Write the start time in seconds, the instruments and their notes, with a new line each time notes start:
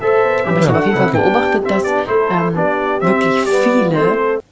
0.00 tuba A3, trombone A4, horn C5, trumpet E5
0.23 tuba B3
0.44 tuba C#4, trombone G4, horn B4
0.67 tuba D4, trombone F#4, horn A4, trumpet F#5
0.92 tuba C4, trombone E4
1.13 tuba B3, trombone D4, horn G4, trumpet G5
1.63 trombone C4, tuba C4, trumpet E5
1.83 tuba B3, trombone D4, trumpet D5
2.06 tuba A3, trombone E4, horn A4, trumpet C5
2.54 tuba B3, trombone D4, horn G4, trumpet D5
3.00 tuba C4, trombone C4, trumpet E5
3.45 tuba G3, trumpet D5
3.51 trombone B3
3.75 horn F4
3.94 tuba A3, trombone C4, horn E4, trumpet C5
4.17 horn A4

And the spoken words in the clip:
Aber ich Ja, habe auf jeden Fall okay. beobachtet, dass ähm, wirklich viele